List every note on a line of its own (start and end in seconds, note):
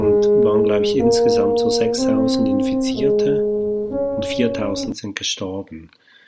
0.00 0.98 G#3
0.99 1.97 A#3
1.97 2.95 C4
2.95 3.90 G#3
3.90 4.89 C#4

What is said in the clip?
und waren, glaube ich, insgesamt so 6000 Infizierte und 4000 sind gestorben.